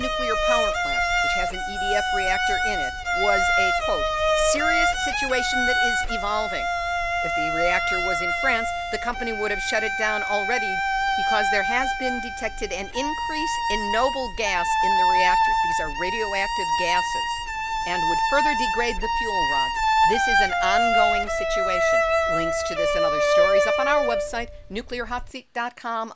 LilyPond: \new Staff \with { instrumentName = "violin" } { \time 4/4 \tempo 4 = 79 dis''4 f''4 fis''2 | f''4 dis''4 f''8 fis''16 gis''16 fis''4 | f''1 | g''1~ |
g''4 ais''2 a''4~ | a''4 ais''2 a''4~ | a''4 ais''4 a''8 g''8 f''4 | e''2 d''2 | }